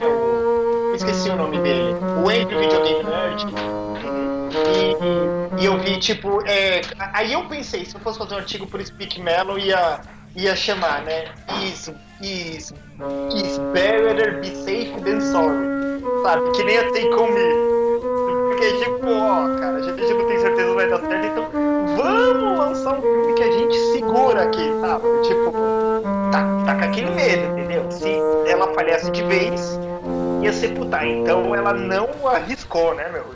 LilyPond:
\new Staff \with { instrumentName = "bassoon" } { \time 4/4 \tempo 4 = 60 ais4 fis8 f8 fis8 dis8 gis8 gis,8 | cis8 dis8 f8 fis8 gis2~ | gis1~ | gis4 cis2 cis'4 |
b4 ais4 b4 c'4 | ais4 dis'8 d'8 c'4 ais4 | a4 ais8 a8 g4 f4 | dis4 f4 f,4 ais,4 | }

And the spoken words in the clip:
O, esqueci o nome dele. O Angry Video Game Nerd. Uhum. E, e eu vi, tipo, é, aí eu pensei, se eu fosse fazer um artigo por Speak Melon, ia ia chamar, né? Is, is, is better be safe than sorry. Sabe? Que nem a Take On Me. Porque, tipo, ó, cara, a gente não tem certeza se vai dar certo, então vamos lançar um filme que a gente segura aqui, sabe? Tipo, tá, tá com aquele medo, entendeu? Se ela falhasse de vez, ia sepultar. Então ela não arriscou, né, meu?